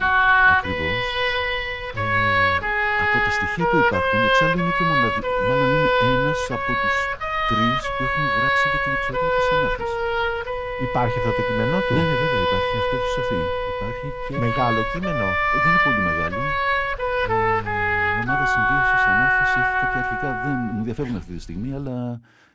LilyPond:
\new Staff \with { instrumentName = "oboe" } { \time 4/4 \tempo 4 = 92 fis'4 b'2 cis''4 | gis'4. ais'8 c''4 cis''4 | b'2 cis''4 dis''4 | cis''2 b'4 ais'4 |
b'1~ | b'2 cis''4 d''4~ | d''4 cis''4 b'8 a'8 gis'4 | fis'1 | }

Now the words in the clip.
ναι, ακριβώς. Ε, από τα στοιχεία που υπάρχουν, εξάλλου είναι και μοναδι... μάλλον είναι ένας από τους τρεις που έχουν γράψει για την εξορία της Ανάφης. Υπάρχει αυτό το κείμενό του; Ναι, ναι, βέβαια, υπάρχει. Αυτό έχει σωθεί. Υπάρχει και έχει- Μεγάλο κείμενο; Δεν είναι πολύ μεγάλο. Ε, η ομάδα συμβίωσης Ανάφης έχει κάποια αρχικά, δεν μου διαφεύγουν αυτή τη στιγμή, αλλά